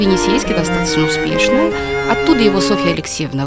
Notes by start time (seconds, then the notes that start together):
0.00 A#3 D4 F4 A#4
0.22 G#3
0.42 F#3 D#4 A#4 D#5
0.64 F3 F5
0.86 D#3 F#5
1.28 G#3 G#4 C5
1.70 C#3 C#4 F5
2.55 C#5